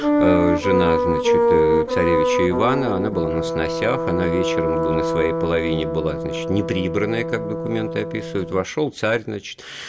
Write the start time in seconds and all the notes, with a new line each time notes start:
0.00 D4
0.61 B3
1.23 A#3
1.87 B3
2.48 B2
3.10 E3